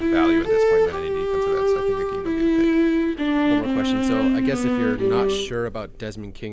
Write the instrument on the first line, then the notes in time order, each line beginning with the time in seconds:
viola
0.00 E4
0.44 A4
0.91 G4
2.24 E4
3.18 D4
3.63 C4
4.51 B3
4.99 G3